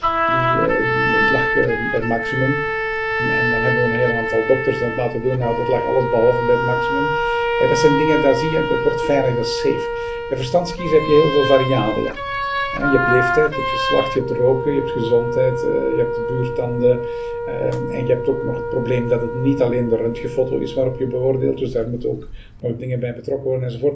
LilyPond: \new Staff \with { instrumentName = "oboe" } { \time 4/4 \tempo 4 = 89 e'4 a'4. gis'8 a'4~ | a'1 | ais'1~ | ais'1 |
c''2 cis''4 f'4 | c''4 ais'2.~ | ais'1~ | ais'1 | }